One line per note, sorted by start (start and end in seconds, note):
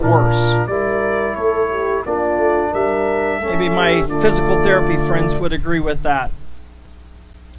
0.00 0.67 A#2
0.00 0.69 D4
0.00 0.68 F4
0.00 0.66 A#4
0.66 1.35 G3
0.66 2.06 E4
0.66 1.35 A#4
0.66 1.35 D5
1.35 2.04 A3
1.35 1.69 A4
1.35 2.03 C#5
1.70 2.04 G4
2.05 2.37 A#3
2.05 3.41 D4
2.05 2.70 F4
2.05 2.73 D5
2.37 2.71 A3
2.70 3.39 G3
2.70 3.38 A#4
2.70 4.09 E5
3.38 4.04 A3
3.38 4.09 C#4
3.38 3.72 A4
3.74 4.07 G4
4.04 5.41 D3
4.04 5.45 A3
4.04 5.43 F4
4.04 5.45 D5